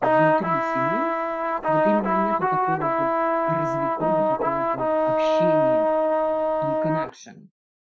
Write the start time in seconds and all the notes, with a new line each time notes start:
0.03 D#4
0.43 E4
1.63 D#4
2.04 E4
2.41 F#4
2.81 E4
4.00 D#4
4.41 E4
4.78 D#4